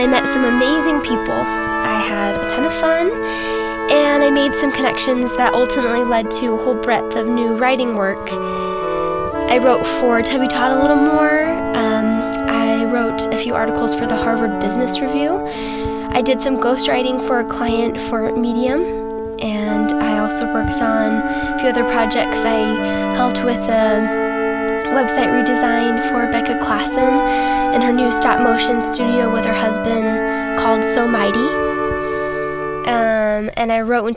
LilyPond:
<<
  \new Staff \with { instrumentName = "flute" } { \time 4/4 \tempo 4 = 58 cis''4. d''8 e''4 cis''4~ | cis''4 b'4 cis''2 | d''4 e''4 fis''4 e''4~ | e''4 fis''2 e''4~ |
e''2. fis''4~ | fis''2 e''2 | fis''2 g''4 fis''4 | e''2 d''2 | }
  \new Staff \with { instrumentName = "oboe" } { \time 4/4 gis'4 a'4 b'4 a'4~ | a'4 b'4 a'2~ | a'1~ | a'1~ |
a'1~ | a'4 b'2 a'4~ | a'2 b'4 fis'4 | b'4 a'2. | }
  \new Staff \with { instrumentName = "clarinet" } { \time 4/4 e'1~ | e'1 | fis'4 e'4 d'4 cis'4~ | cis'4 d'2 cis'4~ |
cis'2. d'4~ | d'2. cis'4 | d'1~ | d'4 cis'4 fis'2 | }
  \new Staff \with { instrumentName = "bassoon" } { \time 4/4 cis'8 b8 a4 gis4 a4~ | a4 gis4 a4. gis8 | fis8 e8 d8 cis8 d4 a,4 | cis'8 a8 d8 e8 fis8 d8 a4~ |
a2. d'4 | cis'4 b8 a8 g4 a4 | d'4 cis'4 b4 a4 | g4 a4 d2 | }
>>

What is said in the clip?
I met some amazing people. I had a ton of fun and I made some connections that ultimately led to a whole breadth of new writing work. I wrote for Tubby Todd a little more. Um, I wrote a few articles for the Harvard Business Review. I did some ghostwriting for a client for Medium, and I also worked on a few other projects. I helped with a website redesign for Becca Klassen in her new stop motion studio with her husband called So Mighty Um, and I wrote and